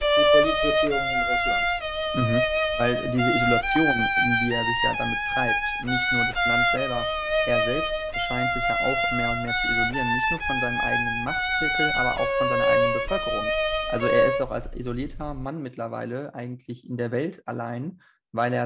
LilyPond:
\new Staff \with { instrumentName = "violin" } { \time 4/4 \tempo 4 = 133 d''4 dis''4 f''2 | dis''2. f''4 | g''2 ais''4 gis''4~ | gis''4 fis''4 f''4 dis''4~ |
dis''2 f''2~ | f''4 fis''4 a''4 gis''4~ | gis''4 fis''2 cis''4~ | cis''4 dis''2 cis''4 | }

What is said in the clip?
die politische Führung in Russlands. Mhm. Weil diese Isolation, die er sich ja damit treibt, nicht nur das Land selber, er selbst scheint sich ja auch mehr und mehr zu isolieren, nicht nur von seinem eigenen Machtzirkel, aber auch von seiner eigenen Bevölkerung. Also er ist doch als isolierter Mann mittlerweile eigentlich in der Welt allein, weil er